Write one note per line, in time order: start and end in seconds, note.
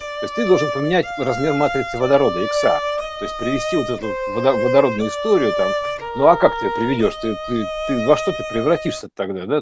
0.00 0.99 D5
1.02 2.00 F5
2.00 2.99 D5
2.99 3.99 D#5
4.01 4.98 C5
4.98 5.98 D5
6.00 7.00 A#4
7.00 9.00 D#5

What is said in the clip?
То есть ты должен поменять размер матрицы водорода, X. То есть привести вот эту водородную историю там. Ну а как ты приведешь? Ты, ты, ты во что ты превратишься тогда, да?